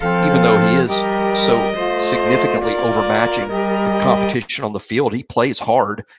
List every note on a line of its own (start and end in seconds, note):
0.00 0.86 F3
0.00 0.86 C4
0.00 0.84 A4
0.00 0.84 F5
0.86 1.73 G3
0.86 1.73 G4
0.86 1.74 A#4
0.86 2.59 D#5
1.74 2.62 A3
1.74 3.48 F4
1.74 2.61 C5
2.59 3.50 A#3
2.59 4.34 A#4
2.59 3.46 D5
3.48 4.34 G3
3.48 4.34 G4
3.48 4.34 D#5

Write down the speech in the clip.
even though he is so significantly overmatching the competition on the field, he plays hard,